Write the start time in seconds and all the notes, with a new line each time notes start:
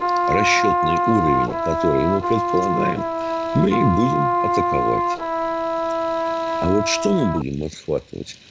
0.00 F4
1.49 E4
2.22 F4
2.96 E4
3.70 F4
5.18 E4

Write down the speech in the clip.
расчетный уровень, который мы предполагаем, мы будем атаковать. А вот что мы будем отхватывать?